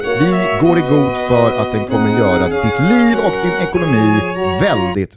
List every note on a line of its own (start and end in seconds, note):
0.00 0.66 A#3
0.00 1.87 F#4
0.00 0.63 C#5
0.00 0.31 F#5
0.31 0.62 E5
0.63 1.88 B3
0.63 1.87 B4
0.63 1.88 D#5
1.87 2.50 C4
1.87 2.48 D#4
1.87 3.12 G#4
1.87 2.50 F#5
2.48 3.71 C#4
2.48 3.10 C#4
2.48 3.12 F5
3.10 3.72 F#3
3.10 3.72 A#4
3.10 3.74 F#5
3.72 4.35 F3
3.72 4.34 G#4
3.72 4.95 C#5
3.72 4.35 G#5
4.34 4.95 F#3
4.34 4.64 F#4
4.34 4.95 A#5
4.68 4.95 F4